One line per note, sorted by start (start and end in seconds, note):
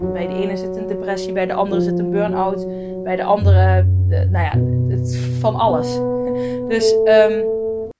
0.00 1.69 F#3
1.70 2.26 F3
2.26 3.39 F#3
3.39 4.52 F#2
4.53 5.66 B2
5.68 6.77 B3
6.77 7.90 A3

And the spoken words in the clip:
bij de ene zit een depressie, bij de andere zit een burn-out, bij de andere, nou ja, het, van alles. Dus um,